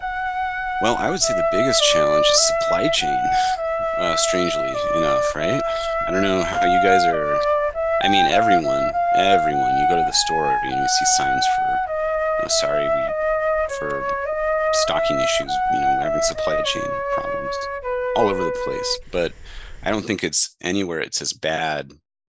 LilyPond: \new Staff \with { instrumentName = "flute" } { \time 4/4 \tempo 4 = 101 fis''2 e''4 d''4 | e''4 fis''4 e''2 | d''4 e''2 f''4 | d''4 e''8 g''8 f''8 e''8 f''4 |
fis''4 gis''4 fis''2 | dis''4 e''4 dis''4 cis''4 | dis''4 e''4 fis''4 e''8 dis''8 | cis''2 b'2 | }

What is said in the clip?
Well, I would say the biggest challenge is supply chain. Uh, strangely enough, right? I don't know how you guys are. I mean, everyone, everyone. You go to the store, know, you see signs for, you know, sorry, we for stocking issues, you know, having supply chain problems all over the place. But I don't think it's anywhere it's as bad.